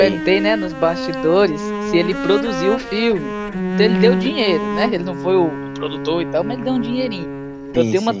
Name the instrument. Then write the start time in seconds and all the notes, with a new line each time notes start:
cello
0.02 D#4
0.70 C4
1.41 G#3
2.12 C#4
2.45 C4
2.80 A#3
3.17 G#3
3.53 F#3
4.27 G#3
4.92 C#3